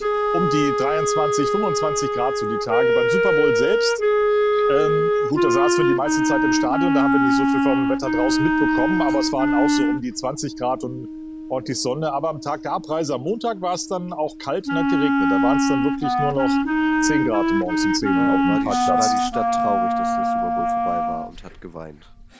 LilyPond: \new Staff \with { instrumentName = "clarinet" } { \time 4/4 \tempo 4 = 90 gis'1 | ais'2 gis'2 | f'4 dis'4 cis'2 | dis'2 d'4 dis'4~ |
dis'1~ | dis'2 cis'2 | b8 cis'8 dis'4 e'8 dis'8 cis'4 | b4 ais2. | }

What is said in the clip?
um die 23, 25 Grad so die Tage. Beim Super Bowl selbst, ähm, gut, da saßen wir die meiste Zeit im Stadion, da haben wir nicht so viel vom Wetter draußen mitbekommen, aber es waren auch so um die 20 Grad und ordentlich Sonne. Aber am Tag der Abreise am Montag war es dann auch kalt und hat geregnet. Da waren es dann wirklich nur noch 10 Grad morgens um 10 Ah, auf dem war, die, Parkplatz. war die Stadt traurig, dass der Super Bowl vorbei war und hat geweint.